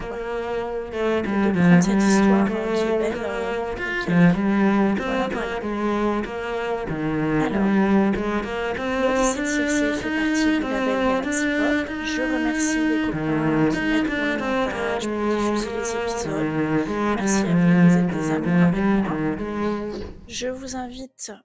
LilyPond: \new Staff \with { instrumentName = "cello" } { \time 4/4 \tempo 4 = 96 ais4. a8 g8 f8 g4 | a4 ais4 f'8 f8 g4 | c'8 ais8 gis4 ais4 dis4 | g4 gis8 ais8 c'4 d'4 |
dis'4 c'4 d'4 dis'4~ | dis'4 dis4 dis'8 d'8 c'8 ais8 | gis4 ais4 dis4 gis8 g8 | f4 dis8 f8 g8 dis8 gis4 | }